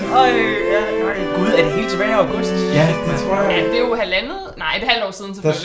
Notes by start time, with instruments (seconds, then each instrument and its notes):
0.00 cello C3, viola E4, violin G4 C5
0.57 cello A3, viola F4, violin A4
0.85 viola E4
1.14 cello B3, viola D4, violin G4 D5
1.69 viola C4, cello C4, violin E5
2.26 cello F#3, violin A4 D5
2.82 cello G#3, viola B3, violin B4
3.37 cello A3, viola E4, violin A4 C5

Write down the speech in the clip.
Og øh, ja, nej, gud, er det helt tilbage i august? Ja, det tror jeg. Ja, det er jo halvandet... Nej, det er halvt år siden Der selvfølgelig.